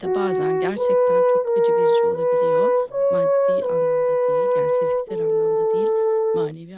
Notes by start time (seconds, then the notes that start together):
0.02 F#4
0.76 B4
1.45 A#4
2.14 B4
2.90 C#5
3.62 B4
5.07 A4